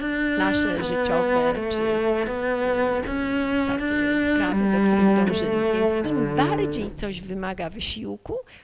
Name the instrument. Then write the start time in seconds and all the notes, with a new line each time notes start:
cello
0.00 D4
0.80 B3
1.55 A3
2.26 B3
3.06 C#4
3.79 D4
4.52 G3
5.29 A3
6.05 D3